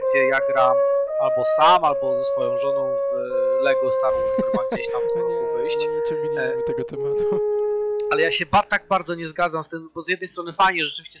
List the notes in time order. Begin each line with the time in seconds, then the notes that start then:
0.00 C5
0.34 C#5
1.07 D#5
1.84 C#5
3.28 C5
4.76 A#4
6.92 G#4